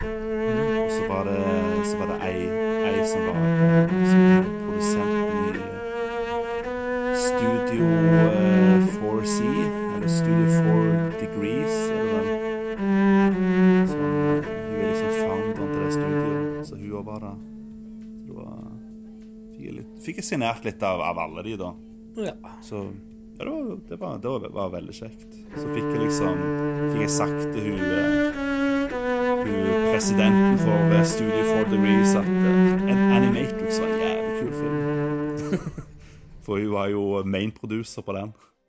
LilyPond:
\new Staff \with { instrumentName = "cello" } { \time 4/4 \tempo 4 = 54 a4 gis4 a4 e8 fis8 | gis4 ais4 b4 e8 fis8 | gis4 e4 a4. g8 | fis8 d8 a4 d4 a4~ |
a1~ | a2. d4~ | d4 d'8 cis'8 b8 a8 g8 e8 | a8 g8 fis8 g8 a4 d4 | }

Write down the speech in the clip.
Og så var det, så var det ei, ei som var um, Som er produsenten i Studio uh, 4C, eller Studio 4 Degrees, er det vel. Som uh, Hun er liksom founderen til det studioet, så hun òg var der. Så det var Fikk jeg, litt, fikk jeg signert litt av, av alle de, da. Ja. Så ja, det, var, det, var, det var, var veldig kjekt. Så fikk jeg liksom Fikk jeg sagt til hun eh, Hun presidenten for eh, Studio Four Degrees at, eh, at Animatrix var en jævlig kul film. for hun var jo main producer på den.